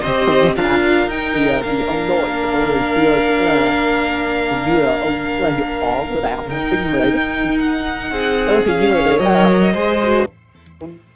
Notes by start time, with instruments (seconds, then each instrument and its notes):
0.00 cello C4, viola G4, violin C5 D#5
0.55 cello D4, viola F4, violin A#4 F5
1.07 cello D#4, viola D#4, violin G5
1.62 cello A#3, viola D4, violin F5
6.48 cello D#4, viola D#4, violin G5
7.58 violin F#5
8.11 cello C4, violin G#4
8.64 cello C#4, viola G#4, violin F5
8.79 viola C#4
8.93 viola G#4, violin C#5
9.19 cello F#3, viola A#4, violin D#5
9.73 cello G#3, viola G#4, violin C5
10.03 viola F#4